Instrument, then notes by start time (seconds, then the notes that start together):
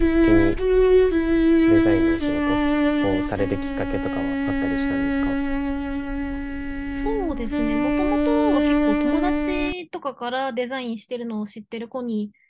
viola
0.00 E4
0.58 F#4
1.11 E4
2.20 D4
3.37 C#4
7.50 D4